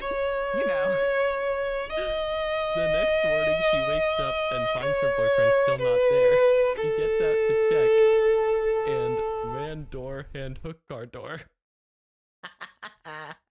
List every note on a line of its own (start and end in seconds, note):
0.00 1.89 C#5
1.89 4.79 D#5
4.81 5.78 C#5
5.78 6.75 B4
6.76 9.66 A4